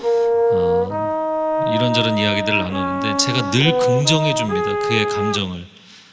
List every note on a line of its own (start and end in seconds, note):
0.00 0.89 A#3
0.89 2.68 D#4
2.69 3.59 C#4
3.62 4.04 B3
4.04 4.49 D#4
4.49 5.38 G#4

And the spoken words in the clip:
어, 이런저런 이야기들을 나누는데 제가 늘 긍정해 줍니다. 그의 감정을.